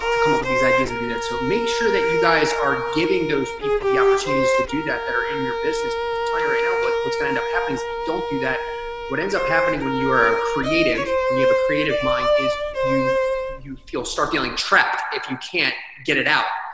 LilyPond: \new Staff \with { instrumentName = "violin" } { \time 4/4 \tempo 4 = 141 ais'4 c''4 ais'2~ | ais'1~ | ais'8 gis'8 g'4 c''4 ais'4~ | ais'1~ |
ais'1~ | ais'2 c''4 ais'4~ | ais'4 dis''8. cis''16 c''2 | d''2 c''2 | }